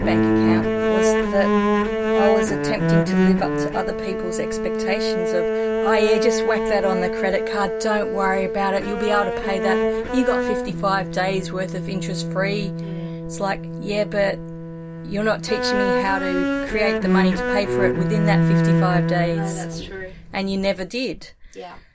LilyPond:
\new Staff \with { instrumentName = "cello" } { \time 4/4 \tempo 4 = 97 a,4 a4 gis4 a4 | d8 e8 fis8 d8 a2~ | a1~ | a2~ a16 ais4 a8.~ |
a16 b4 e2~ e8.~ | e1~ | e4 b4 cis'4 a8 fis8 | b8 b,8 e2. | }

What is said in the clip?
bank account was that I was attempting to live up to other people's expectations of, oh yeah, just whack that on the credit card. Don't worry about it. You'll be able to pay that. You got 55 days worth of interest free. It's like, yeah, but you're not teaching me how to create the money to pay for it within that 55 days. No, that's true. and you never did Yeah.